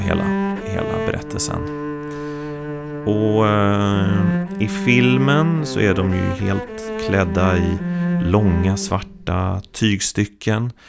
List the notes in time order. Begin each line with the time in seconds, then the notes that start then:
0.00 G3
0.59 A3
1.13 D3
3.92 F3
4.46 G3
5.55 C3
6.10 C4
6.40 B3
6.67 A3
7.21 G3
7.78 F3
8.32 G3